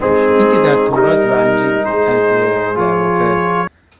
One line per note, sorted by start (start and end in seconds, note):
0.00 0.93 G#3
0.00 0.92 C4
0.00 1.84 D#4
0.00 0.93 G#4
0.93 1.85 G3
0.93 2.74 D#4
0.93 1.85 A#4
1.85 2.75 G#3
1.85 3.67 G#4
1.85 2.77 C5
2.74 3.67 F3
2.74 3.67 F4
2.74 3.67 C#5